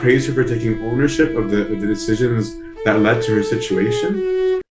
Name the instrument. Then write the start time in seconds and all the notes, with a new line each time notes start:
viola
0.00 E4
2.76 A4
3.69 G#4
4.14 F#4